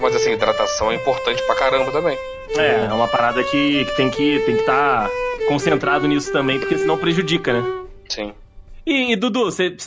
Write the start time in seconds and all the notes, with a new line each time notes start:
0.00 A4
0.38 D5
0.80 C5
2.47 A4
2.89 D5
3.28 C#5
3.72 D5
4.14 A4
4.99 B4
5.38 A4
5.59 G4
5.81 F#4
6.24 G4
7.45 F#4